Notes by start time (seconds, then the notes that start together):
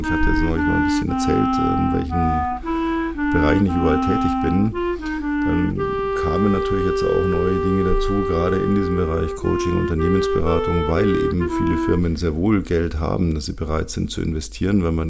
0.00 D#4
0.53 D4
1.05 C4
2.07 B3
2.63 E4
3.14 D4
3.64 C4
4.71 F4
4.98 D#4
5.19 D4
5.75 G4
9.41 F4
9.95 G4
10.42 A4
10.94 G4
11.38 F4
11.48 E4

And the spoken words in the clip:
Ich hatte jetzt neulich mal ein bisschen erzählt, in welchen Bereichen ich überall tätig bin. Dann kamen natürlich jetzt auch neue Dinge dazu, gerade in diesem Bereich Coaching, Unternehmensberatung, weil eben viele Firmen sehr wohl Geld haben, dass sie bereit sind zu investieren, wenn man